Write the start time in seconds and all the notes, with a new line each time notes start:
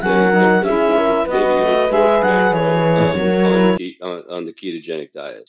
0.00 F#3 C#4 A#4 F#5
0.31 D#4
0.62 C#4 E4 G#4 E5
0.96 A#4
1.23 B3 F#4 B4 D#5
1.59 A3
1.88 G#3 G#4 E5
2.22 F#3 F#5
2.51 E3 C#5
3.14 F#3 F#4 A#4
3.49 E4